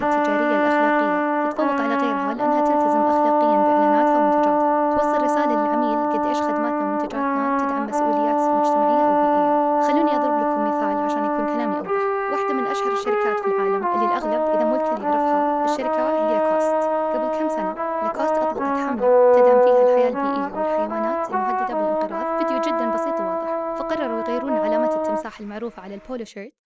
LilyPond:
\new Staff \with { instrumentName = "trombone" } { \time 4/4 \tempo 4 = 76 d'2 cis'4 d'4~ | d'1~ | d'4 cis'4 d'2~ | d'2. g'4~ |
g'8 gis'8 g'8 f'8 dis'4 d'4 | dis'2~ dis'8 e'8 dis'8 cis'8 | b4. cis'8 dis'8 e'8 fis'8 dis'8 | e'2. dis'4 | }